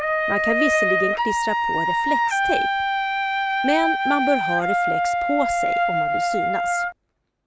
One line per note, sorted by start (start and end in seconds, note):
0.00 1.15 D#5
1.17 2.30 A#5
2.30 4.61 G5
4.62 6.92 F5